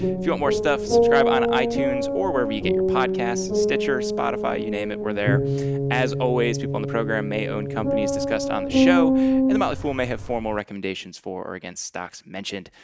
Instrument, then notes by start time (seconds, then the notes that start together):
tuba
0.00 F#3
0.45 G#3
0.90 A#3
1.74 C#4
2.62 F#3
3.49 G#3
5.26 C#3
7.83 C#4
8.72 C4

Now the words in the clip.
If you want more stuff, subscribe on iTunes or wherever you get your podcasts, Stitcher, Spotify, you name it, we're there. As always, people on the program may own companies discussed on the show, and the Motley Fool may have formal recommendations for or against stocks mentioned.